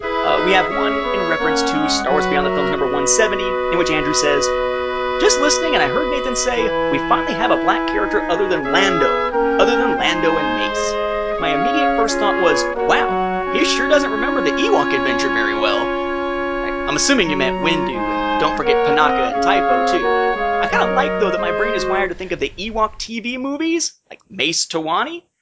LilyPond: <<
  \new Staff \with { instrumentName = "flute" } { \time 4/4 \tempo 4 = 87 e''2 fis''4. e''8 | dis''1~ | dis''4. gis''2~ gis''8~ | gis''4. g''4 gis''4 dis''8~ |
dis''8 f''4 cis''4 fis''4 gis''8~ | gis''1~ | gis''4 ais''4 gis''4 fis''4 | f''4 fis''8 f''8 dis''2 | }
  \new Staff \with { instrumentName = "oboe" } { \time 4/4 b'4 cis''2 b'8 ais'8 | b'1~ | b'1~ | b'8 e''4 ais'4 c''4.~ |
c''8 cis''4 gis'4 cis''4.~ | cis''1~ | cis''2 c''4 cis''8 dis''8 | cis''2. c''4 | }
  \new Staff \with { instrumentName = "clarinet" } { \time 4/4 gis'2 cis'4 fis'4~ | fis'1~ | fis'4. e'2~ e'8 | fis'8 gis'4 cis'4 dis'4 gis'8~ |
gis'4. f'4 fis'4.~ | fis'8 f'2.~ f'8~ | f'4 fis'8 f'8 dis'4 ais'4 | gis'4 fis'8 gis'8 ais'4 gis'8 fis'8 | }
  \new Staff \with { instrumentName = "bassoon" } { \time 4/4 e'8 dis'8 cis'8 b8 ais8 gis8 fis4 | b1~ | b4. e4 e'4 dis'8~ | dis'8 cis'8 b8 ais4 gis4.~ |
gis8 cis'4. b8 ais8 fis8 cis'8~ | cis'1~ | cis'4 fis4 gis4 ais8 c'8 | cis'8 c'8 ais8 gis8 fis4 gis4 | }
>>